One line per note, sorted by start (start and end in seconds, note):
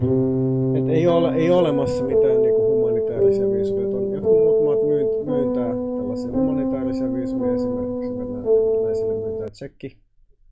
0.00 1.04 C3
1.06 1.57 C4
1.57 2.10 B3
2.10 3.15 A3
3.17 4.22 G3
4.22 5.26 A3
5.26 6.32 B3
6.33 7.38 C4
7.38 8.44 B3
8.44 9.48 A3